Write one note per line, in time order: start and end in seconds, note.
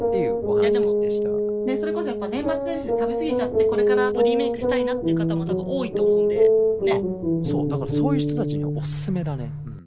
0.00 0.42 A#3
0.42 2.39 G#3
2.42 2.86 C#4
2.88 3.28 A#3
3.28 3.50 B3
3.53 3.71 A3
3.71 4.14 G#3
4.14 4.58 A#3
4.61 5.02 B3
5.02 5.46 E3
5.47 5.91 F#3
5.93 6.35 G#3
6.35 6.78 A3
6.80 7.02 G3
7.02 7.22 F#3
7.22 7.44 E3
7.46 7.66 D3
7.66 7.88 C#3
7.88 8.76 D3